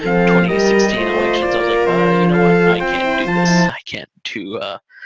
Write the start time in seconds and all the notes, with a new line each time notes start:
0.00 F3 C4 A4 F5
0.46 G4 A#4 D#5
0.52 G3
0.95 A3 F4 C5
1.40 A#3 D5
1.61 A#4
1.86 F3 C5
2.32 A4 F5
2.79 C4 C5 G5
3.03 E4
3.24 F3 F4 A5
3.46 E4